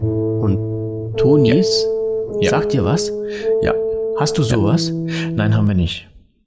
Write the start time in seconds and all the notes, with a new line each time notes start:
0.00 A2
1.14 A3
2.28 G#3
3.40 A3
4.55 E3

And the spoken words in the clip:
Und Tonys, ja. ja. sagt dir was? Ja. Hast du sowas? Ja. Nein, haben wir nicht.